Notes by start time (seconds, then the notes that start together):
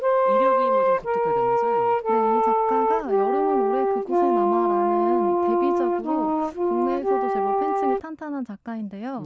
0.00 C5
1.04 A#4
2.01 A4
3.04 G4
4.05 F4
6.01 D#4
6.52 F4
7.00 G4